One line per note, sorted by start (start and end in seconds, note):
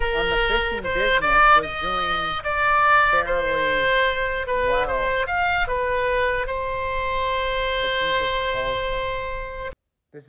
0.00 0.81 A#4
0.83 1.21 C5
1.21 1.61 D5
1.62 2.43 D#5
2.43 3.24 D5
3.25 4.46 C5
4.46 4.86 B4
4.86 5.27 C5
5.27 5.67 F5
5.67 6.46 B4
6.46 9.71 C5